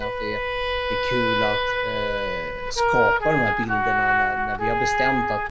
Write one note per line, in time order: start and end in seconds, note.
0.00 2.72 B4
2.76 3.20 A#4
3.20 3.66 G#4
3.67 4.58 F#4
4.58 5.50 G#4